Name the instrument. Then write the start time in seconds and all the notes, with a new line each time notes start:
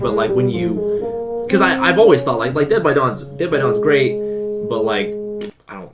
tuba
0.00 G#3
0.27 G3
0.53 F3
0.75 G#3
1.01 A#3
1.49 C4
2.01 C#4
2.51 C#3
3.51 G#3